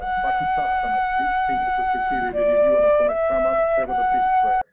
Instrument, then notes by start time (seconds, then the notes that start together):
flute
0.00 F#5
2.32 D5
3.08 E5
3.85 F#5